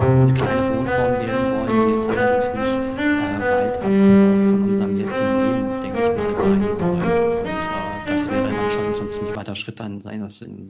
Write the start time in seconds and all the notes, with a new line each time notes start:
0.00 C3
0.44 C4
0.85 B3
1.27 C4
1.67 A3
2.15 B3
2.55 C4
2.97 D4
3.39 B3
3.81 G3
5.10 C4
5.94 A#3
6.16 G#3
6.41 G3
6.60 G#3
6.80 F3
7.03 A#3
7.45 D#4
8.06 D4
8.28 C4
8.50 G#3